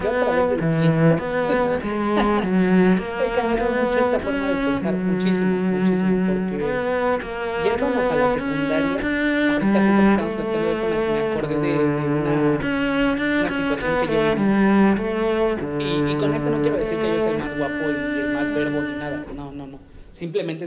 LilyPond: \new Staff \with { instrumentName = "cello" } { \time 4/4 \tempo 4 = 100 b4 e4 b4 gis4 | fis4 ais4 b4 cis'4 | fis2. b4 | ais4 b4 cis'4 d'4 |
g4 a2 d4~ | d4 cis'4 d'8 cis'8 b8 a8 | g4 a4 d2 | a4 d'2. | }